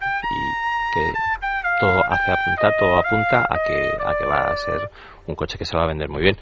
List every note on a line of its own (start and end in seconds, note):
0.00 0.22 G5
0.22 1.13 A#5
1.13 1.37 A5
1.41 1.63 G5
1.63 2.10 F5
2.10 2.57 G5
2.57 3.03 D#5
3.03 3.50 F5
3.52 3.98 D#5
3.98 4.92 D5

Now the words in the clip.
y que todo hace apuntar, todo apunta a que, a que va a ser un coche que se va a vender muy bien.